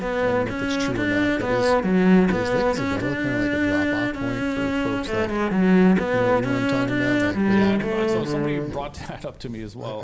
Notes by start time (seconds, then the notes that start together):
0.00 B3
0.49 C#4
0.96 D4
1.40 B3
1.83 F#3
2.31 B3
2.76 C#4
3.00 D4
4.14 C#4
5.07 A3
5.29 G#3
5.51 F#3
5.98 B3
6.43 C#4
6.88 D4
7.34 G3
7.82 A3
8.24 D3